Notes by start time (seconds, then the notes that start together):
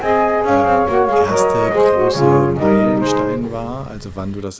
0.00 C4 G#4 D#5 G#5
0.44 C#4 C#5 F5
0.64 C4
0.88 A#3 F#4 F#5
1.06 G#3 G#4 F5
1.27 F#3 A#4 D#5
1.72 G#3 G#4 C5
1.93 F#4
2.10 C#3 F4 G#4 C#5
2.56 G3 D#4 A#4 D#5
2.98 G#3 G#4 C5